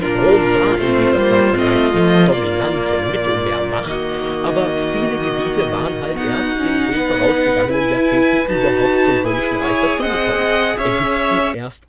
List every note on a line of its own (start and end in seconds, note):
0.00 0.77 A#2
0.00 0.77 D4
0.00 3.85 F4
0.00 0.77 A#4
0.77 1.16 A3
0.77 1.17 C4
0.77 1.57 C5
1.16 1.54 G3
1.16 1.53 A#3
1.53 1.94 A3
1.53 1.92 C4
1.53 2.32 D#5
1.93 2.32 F3
1.93 2.32 A3
2.32 3.06 A#3
2.32 6.15 A#3
2.32 3.85 D5
3.06 3.83 A#2
3.85 6.16 D#3
3.85 6.96 F#4
3.85 6.16 D#5
6.15 6.53 B3
6.15 6.93 D#4
6.15 7.70 F#5
6.58 6.90 C#4
6.90 7.69 B3
6.90 7.67 D#4
6.90 9.61 B4
7.69 8.46 E4
7.69 8.48 G#5
8.47 9.24 D#4
8.47 9.24 F#4
8.47 9.25 A5
9.24 9.98 E4
9.24 11.54 G#4
9.24 10.01 G#5
9.61 9.99 C#5
9.98 10.75 C4
9.98 10.76 D#5
9.98 10.77 F#5
10.77 11.54 C#4
10.77 11.54 C#5
10.77 11.54 E5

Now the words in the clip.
Rom war in dieser Zeit bereits die dominante Mittelmeermacht, aber viele Gebiete waren halt erst in den vorausgegangenen Jahrzehnten überhaupt zum Römischen Reich dazugekommen. Ägypten erst